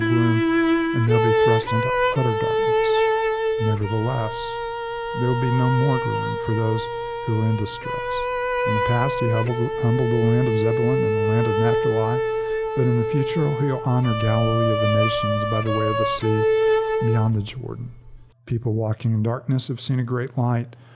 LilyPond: \new Staff \with { instrumentName = "violin" } { \time 4/4 \tempo 4 = 111 e'2 a'4 b'4 | a'2. ais'4~ | ais'1~ | ais'2~ ais'8 b'4.~ |
b'4. a'2~ a'8~ | a'1~ | a'2 d''2~ | d''4 cis''4 a'2 | }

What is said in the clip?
gloom and they'll be thrust into utter darkness. Nevertheless, there will be no more gloom for those who are in distress. In the past, he humbled, humbled the land of Zebulun and the land of Naphtali, but in the future, he'll honor Galilee of the nations by the way of the sea beyond the Jordan. People walking in darkness have seen a great light.